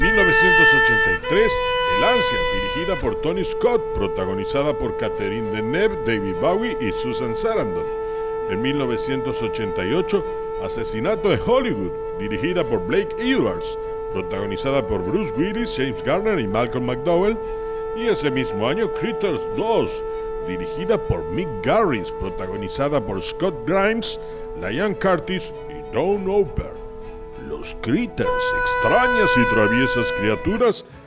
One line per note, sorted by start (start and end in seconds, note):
0.00 1.18 A4
1.22 3.02 B4
3.03 28.23 A4
28.23 30.60 B4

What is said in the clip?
1983, El Ansia, dirigida por Tony Scott, protagonizada por Catherine Deneuve, David Bowie y Susan Sarandon. En 1988, Asesinato en Hollywood, dirigida por Blake Edwards, protagonizada por Bruce Willis, James Garner y Malcolm McDowell. Y ese mismo año, Critters 2, dirigida por Mick Garris, protagonizada por Scott Grimes, Lion Curtis y Dawn Oper. Los Critters, extrañas y traviesas criaturas,